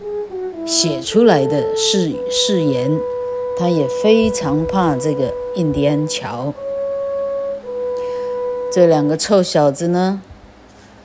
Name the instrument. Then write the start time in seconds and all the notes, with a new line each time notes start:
horn
0.00 G#4
0.29 F#4
0.52 E4
1.08 A4
2.10 B4
6.54 C#5
7.63 B4